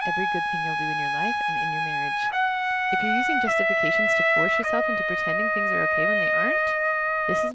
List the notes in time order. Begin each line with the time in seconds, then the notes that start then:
0.00 G#5
2.32 F#5
3.47 E5
4.63 D#5